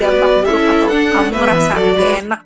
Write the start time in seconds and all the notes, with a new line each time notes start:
0.00 B3 F#4 B4 D5
0.44 C#4 E4 A4 E5
0.87 D4 F#5
1.09 C#4
1.31 G#3 B3 B4 E5
1.50 E3
1.72 F#3 F#4 A4 D5
1.97 G#3 B4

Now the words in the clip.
dampak buruk atau kamu ngerasa gak enak